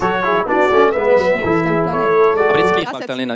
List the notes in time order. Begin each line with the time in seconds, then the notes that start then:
0.00 F#3 F#4 A4 C#5
0.23 E4 G#4
0.45 B3 D4 F#4 D5
0.71 A3 C#4
0.91 G#3 B3 B4 E5
1.17 F#3
1.43 E3 E4 A4
1.66 G#4
1.90 A3 A4 C#5
2.33 G#3 F#4 D5
2.61 F#3